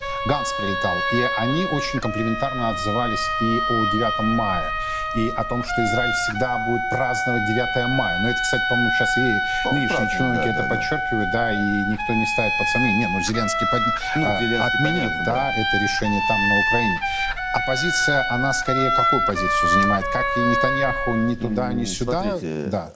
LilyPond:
\new Staff \with { instrumentName = "oboe" } { \time 4/4 \tempo 4 = 90 cis''2. dis''4~ | dis''1~ | dis''8 f''4 fis''2~ fis''8~ | fis''1~ |
fis''2 gis''2 | e''4 fis''2 g''4 | a''4. g''8 fis''2 | e''4 d''4 cis''2 | }